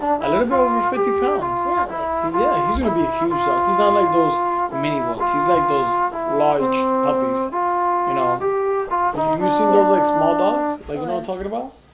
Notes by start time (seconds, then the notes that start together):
0.00 D4
0.20 E4
0.50 F4
0.94 G4
1.41 F4
1.88 E4
2.32 F4
2.85 E4
3.30 F4
4.70 E4
5.19 F4
6.12 E4
6.57 C4
7.51 F4
8.40 G4
8.90 F4
9.16 D#4
9.39 D4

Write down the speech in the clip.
a little bit over fifty pounds. Yeah, like He, yeah, he's gonna be a huge dog. He's not like those mini ones. He's like those large puppies. You know, you you seen Yeah. those like small dogs? Like you know what I'm talking about?